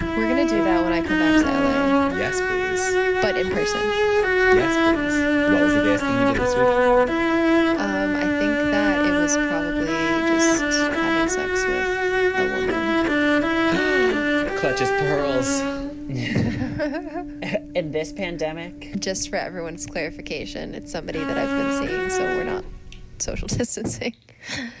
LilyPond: \new Staff \with { instrumentName = "cello" } { \time 4/4 \tempo 4 = 85 e'4. dis'8 cis'4 fis'4~ | fis'4 gis'4 fis'8 e'8 d'4~ | d'8 cis'8 b4 e'4 d'4~ | d'2 e'4 d'8 e'8 |
fis'2 e'8 d'8 e'8 fis'8 | d'8 g'4 cis'4 d'4.~ | d'1~ | d'2 cis'4 fis'4 | }